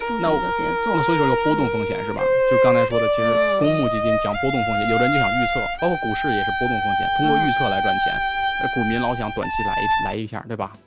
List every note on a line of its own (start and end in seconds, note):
0.00 2.17 A#4
2.18 2.90 C5
2.90 3.63 D5
3.63 4.33 D#5
4.33 5.77 F5
5.77 9.38 G5
9.41 10.13 A5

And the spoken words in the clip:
那我不懂就别做那。所以说有波动风险是吧？就是刚才说的，其实嗯公募基金讲波动风险，有的人就想预测，包括股市也是波动风险，通过嗯预测来赚钱。呃，股民老想短期来一来一下，对吧？